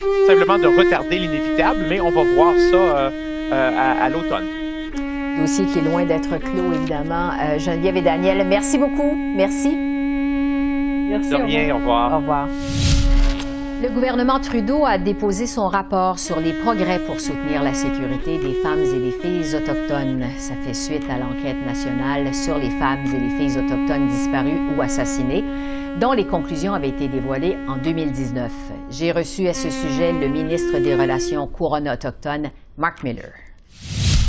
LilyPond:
\new Staff \with { instrumentName = "viola" } { \time 4/4 \tempo 4 = 61 g'8 f'8 dis'4 f'4 dis'4~ | dis'4 cis'4. c'8 cis'4~ | cis'1~ | cis'1~ |
cis'8 dis'4 cis'4 fis'4 dis'8~ | dis'8 cis'2.~ cis'8~ | cis'1~ | cis'2 c'4 f'4 | }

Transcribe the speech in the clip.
simplement de retarder l'inévitable, mais on va voir ça à, l'automne. Dossier qui est loin d'être clos, évidemment. Geneviève et Daniel, merci beaucoup. Merci. Merci. De rien, au revoir. Au revoir. Le gouvernement Trudeau a déposé son rapport sur les progrès pour soutenir la sécurité des femmes et des filles autochtones. Ça fait suite à l'enquête nationale sur les femmes et les filles autochtones disparues ou assassinées, dont les conclusions avaient été dévoilées en 2019. J'ai reçu à ce sujet le ministre des Relations couronne autochtones, Mark Miller.